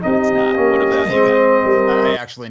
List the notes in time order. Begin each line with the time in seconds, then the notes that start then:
0.00 C4 D#4 G4 D#5
0.55 A#3 C#4
1.08 G#3 C4 C5
1.64 G3 A#4